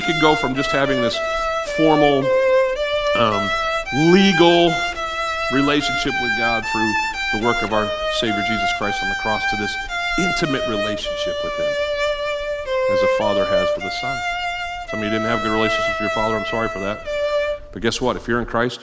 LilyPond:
\new Staff \with { instrumentName = "violin" } { \time 4/4 \tempo 4 = 109 f''4 e''8 d''8 e''4 d''4 | c''4 d''4 e''4 g''4~ | g''8 f''8 e''4. f''8 g''4 | a''4 g''8 f''8 dis''4 f''4 |
g''2 f''4 dis''4 | d''2. c''4 | d''4 f''2 e''4~ | e''2. d''4 | }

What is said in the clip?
could go from just having this formal, um, legal relationship with God through the work of our Savior Jesus Christ on the cross to this intimate relationship with Him as a father has with a son. Some of you didn't have good relationships with your father. I'm sorry for that. But guess what? If you're in Christ,